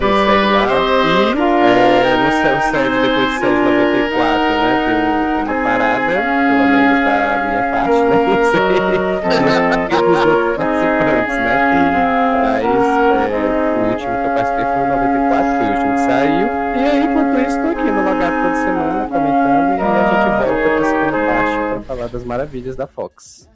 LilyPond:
<<
  \new Staff \with { instrumentName = "flute" } { \time 4/4 \tempo 4 = 88 d''4 dis''4 f''4 g''4 | gis''2 fis''2 | gis''4 f''2.~ | f''8 dis''2 cis''4 dis''8~ |
dis''8 f''2 fis''4 dis''8~ | dis''8 f''2.~ f''8~ | f''2 gis''4. fis''8 | f''4 dis''4 cis''4 c''4 | }
  \new Staff \with { instrumentName = "oboe" } { \time 4/4 b'4 c''4 ais'2 | c''4 ais'2. | gis'2.~ gis'8 ais'8~ | ais'4. a'4 ais'4 gis'8~ |
gis'2~ gis'8 ais'4 gis'8~ | gis'1~ | gis'1~ | gis'4 ais'4 gis'8 g'8 gis'4 | }
  \new Staff \with { instrumentName = "clarinet" } { \time 4/4 g'2 f'4 dis'4~ | dis'4 f'4 dis'2~ | dis'4 cis'2.~ | cis'8 fis'4 c'4 f'4 dis'8~ |
dis'8 cis'4 c'4 cis'4 dis'8~ | dis'8 cis'2.~ cis'8~ | cis'2 dis'2 | cis'4 ais4 dis'2 | }
  \new Staff \with { instrumentName = "bassoon" } { \time 4/4 g4 c'4 d'4 dis'4 | c'4 d'4 dis'2 | c'4 cis'2~ cis'8 ais8~ | ais8 fis4 f4 ais4 c'8~ |
c'8 cis'4 c'4 ais4 c'8~ | c'8 cis'2 cis4.~ | cis4 cis'4 c'2 | cis'4 g4 dis4 gis4 | }
>>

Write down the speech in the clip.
Me segue lá. E é, no seu SED, depois do SED 94, né? Deu uma parada, pelo menos da minha parte, né? Não sei. Não sei dos outros participantes, né? Ei, Mas é, o último que eu participei foi o 94, foi o último que saiu. E aí, enquanto isso, tô aqui no Logado toda semana comentando. E aí a gente volta pra segunda parte pra falar das maravilhas da Fox.